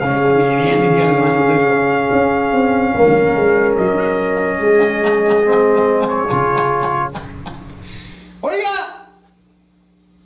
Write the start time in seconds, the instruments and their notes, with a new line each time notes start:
0.00 tuba C#3, trombone C#4, horn G#4, trumpet F5
2.12 tuba C#4
2.52 tuba C4
2.94 tuba A#3, horn A#4
3.35 tuba G#3
3.77 tuba F#3, trumpet D#5
4.59 tuba G#3, horn G#4
5.45 trombone C4
6.08 trumpet C#5
6.29 tuba C#3, trombone F4